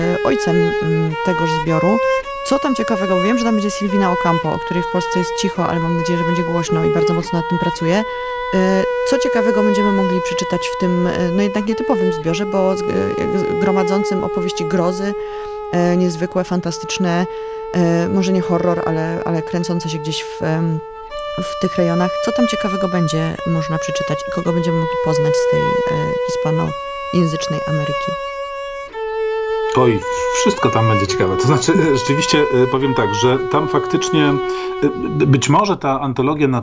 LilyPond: \new Staff \with { instrumentName = "violin" } { \time 4/4 \tempo 4 = 54 gis'4 ais'8 c''8 cis''4. b'8 | ais'4 b'4 gis'8 ais'8 b'4~ | b'2~ b'8 a'8 gis'4~ | gis'2. a'4~ |
a'2. d''4~ | d''4 cis''4 b'2 | cis''2 a'4 b'8 cis''8 | fis'8 b'4 ais'8 fis'2 | }